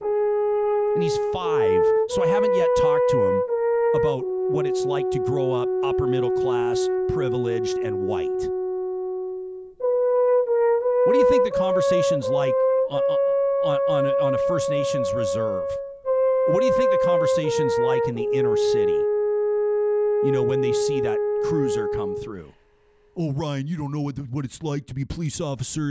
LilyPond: \new Staff \with { instrumentName = "horn" } { \time 4/4 \tempo 4 = 86 gis'2 a'4 b'4~ | b'4 ais'4 fis'2~ | fis'1~ | fis'2 b'4 ais'8 b'8~ |
b'8 cis''4 c''4 cis''4.~ | cis''2. c''4~ | c''4 ais'4 gis'2~ | gis'1 | }